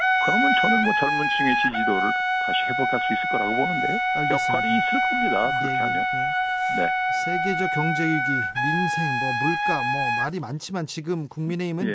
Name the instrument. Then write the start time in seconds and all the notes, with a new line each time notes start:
trumpet
0.00 F#5
0.84 G#5
1.73 F#5
8.55 G#5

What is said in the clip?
그러면 저는 뭐 젊은 층의 지지도를 다시 회복할 수 있을 거라고 보는데요. 알겠습니다. 역할이 있을 겁니다. 그렇게 예, 예, 하면. 예. 네. 세계적 경제 위기, 민생, 뭐 물가, 뭐 말이 많지만 지금 국민의힘은 예.